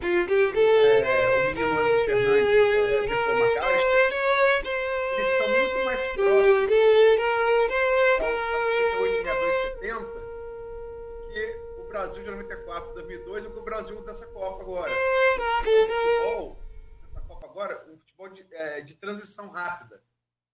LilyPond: \new Staff \with { instrumentName = "violin" } { \time 4/4 \tempo 4 = 117 f'8 g'8 a'4 c''4 ais'4 | gis'2 ais'4 c''4 | cis''4 c''2. | g'4 a'4 ais'4 c''4 |
ais'2 c''4 ais'4~ | ais'1~ | ais'1~ | ais'4 c''4 ais'8 a'8 ais'4 | }